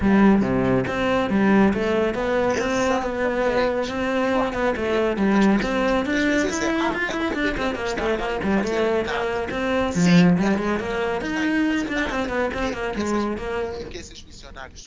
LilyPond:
\new Staff \with { instrumentName = "cello" } { \time 4/4 \tempo 4 = 139 g4 c4 c'4 g4 | a4 b4 c'4 b4~ | b4 c'4. b8 a4 | g4 c'4 d'4 e'4 |
f'8 e'8 d'8 c'8 ais8 a8 ais8 g8 | a4 ais4 c'4 f4 | g8 gis8 ais4 dis'4. d'8 | c'8 b8 c'8 ais8 gis4 ais4 | }